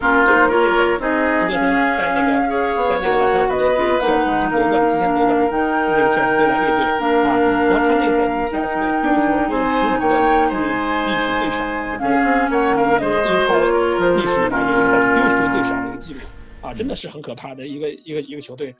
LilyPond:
<<
  \new Staff \with { instrumentName = "flute" } { \time 4/4 \tempo 4 = 120 ais'8 c''8 cis''4 dis''4 f''4~ | f''2 fis''4 dis''4 | fis''4 f''2 g''4~ | g''2 f''2~ |
f''4 g''2 gis''4 | g''4 gis''2. | f''4 fis''8 f''8 dis''4 cis''4 | c''4 ais'2. | }
  \new Staff \with { instrumentName = "oboe" } { \time 4/4 f'4 ais'4 gis'2~ | gis'4 cis''2 b'4~ | b'4 ais'2.~ | ais'1~ |
ais'2. c''4 | cis''4 c''2. | gis'4 cis''8 ais'8 c''4. ais'8~ | ais'8 a'8 f'2. | }
  \new Staff \with { instrumentName = "clarinet" } { \time 4/4 cis'8 dis'8 f'4 dis'4 cis'4~ | cis'4 gis'4 fis'4. f'8 | dis'2 d'4 dis'4~ | dis'2 d'2~ |
d'4 dis'2.~ | dis'1 | cis'2 gis'8 fis'8 f'4~ | f'8. dis'16 cis'2. | }
  \new Staff \with { instrumentName = "bassoon" } { \time 4/4 ais2 c'4 cis'4~ | cis'4. b8 ais4 b4 | ais8 gis8 ais2 dis4~ | dis2 ais2~ |
ais4 dis'4 d'4 c'4 | ais4 gis2. | cis'8 c'8 ais4 gis4 ais4 | f4 ais,2. | }
>>